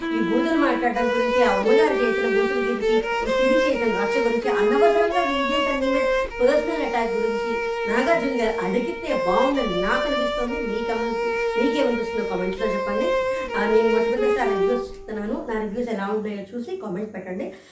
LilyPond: \new Staff \with { instrumentName = "violin" } { \time 4/4 \tempo 4 = 129 e'2 b'4. a'8 | g'2 a'8 ais'8 c''4 | ais'4. gis'4. cis''4~ | cis''8 c''4 ais'2~ ais'8~ |
ais'2.~ ais'8 c''8~ | c''8 d''2 ais'4.~ | ais'2. c''4~ | c''4 ais'4. gis'8 g'4 | }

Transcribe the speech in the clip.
ఈ బూతులు మాట్లాడడం గురించి ఆ అమ్మగారు చేసిన బూతుల గురించి ఈ సిది చేసిన రచ్చ గురించి అనవసరంగా విజయ్ అన్ని మీద పర్సనల్ అటాక్ గురించి నాగార్జున గారు అడిగితే బాగుందని నాకు అనిపిస్తుంది. మీకు అమ- మీకేమనిపిస్తుందో కామెంట్స్లో చెప్పండి. నేను మొట్టమొదటిసారి రివ్యూస్ ఇస్తున్నాను నా రివ్యూస్ ఎలా ఉన్నాయో చూసి కామెంట్ పెట్టండి.